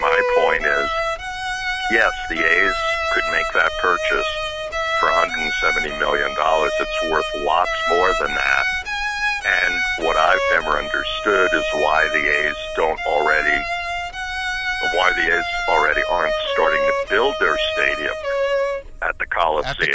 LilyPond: \new Staff \with { instrumentName = "violin" } { \time 4/4 \tempo 4 = 102 b'4 e''4 fis''2 | e''2 dis''2 | e''4 fis''4 dis''2~ | dis''4 e''4 fis''4 gis''4 |
fis''4 dis''8 cis''8 dis''2~ | dis''2 f''2 | fis''2 f''4 dis''4 | cis''4 dis''2 cis''4 | }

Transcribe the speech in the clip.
my point is yes, the A's could make that purchase for $170 million. It's worth lots more than that. And what I've never understood is why the A's don't already, why the A's already aren't starting to build their stadium at the Coliseum,